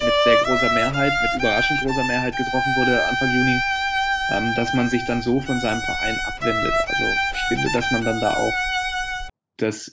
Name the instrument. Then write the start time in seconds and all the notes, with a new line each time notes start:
violin
0.00 D5
0.44 E5
0.93 F5
1.38 G5
1.88 A5
2.32 G5
5.45 F#5
6.41 E5
6.86 G5
7.34 F#5
7.57 G5
7.66 A5
7.80 G5
8.01 F#5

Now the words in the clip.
mit sehr großer Mehrheit, mit überraschend großer Mehrheit getroffen wurde Anfang Juni, ähm, dass man sich dann so von seinem Verein abwendet. Also ich finde, dass man dann da auch das